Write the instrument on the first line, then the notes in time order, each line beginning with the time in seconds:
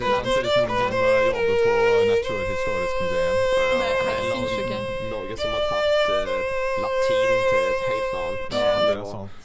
violin
0.01 B4
0.24 C5
0.43 D5
0.68 B4
0.90 C5
1.33 A#4
2.22 C5
5.38 D5
6.25 C5
8.51 D5